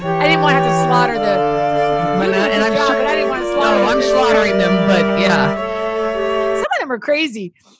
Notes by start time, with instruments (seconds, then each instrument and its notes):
0.00 cello E3, clarinet G4, violin C#5, flute G5
1.10 cello D3, clarinet A4, violin D5, flute F5
2.22 cello A3, violin C#5, flute E5
3.07 clarinet G4
3.34 cello A#3, clarinet F4, violin D5, flute D5
3.90 cello A3, clarinet G4
4.18 clarinet A4
4.44 cello G3, clarinet A#4, flute E5
5.55 cello A3, clarinet A4, violin C#5
6.13 clarinet G4